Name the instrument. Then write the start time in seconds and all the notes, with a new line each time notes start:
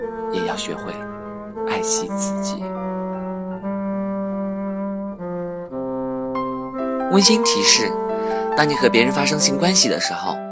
bassoon
0.00 A3
0.51 G#3
1.54 A3
2.07 G3
2.58 F#3
3.61 G3
5.17 F3
5.68 C3
6.71 C4
7.24 A#3
7.72 A3
8.78 G3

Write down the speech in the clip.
也要学会爱惜自己。温馨提示：当你和别人发生性关系的时候，